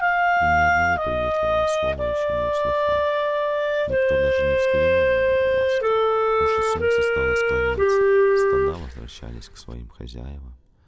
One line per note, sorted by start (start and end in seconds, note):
0.00 0.97 F5
0.97 1.94 D#5
1.98 3.89 D5
3.89 5.81 C5
5.81 6.78 A4
6.79 7.76 A#4
7.76 8.73 G4